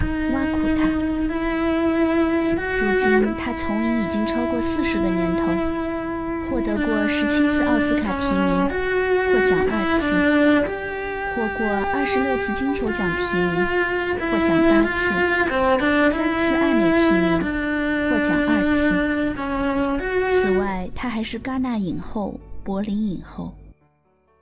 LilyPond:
\new Staff \with { instrumentName = "cello" } { \time 4/4 \tempo 4 = 93 dis'2 e'2 | fis'4 e'2.~ | e'2~ e'8 d'4.~ | d'8 cis'4 fis'4. e'8 d'8~ |
d'8 g'2.~ g'8 | f'2 e'4 f'4 | c'8 d'8 e'2 d'4~ | d'2 cis'4 fis'4 | }